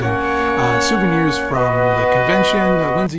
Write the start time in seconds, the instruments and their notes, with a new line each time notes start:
0.00 double bass A#3, trombone C#4, oboe C#5, trumpet F#5
1.53 double bass B3, trombone F#4, oboe B4, trumpet D#5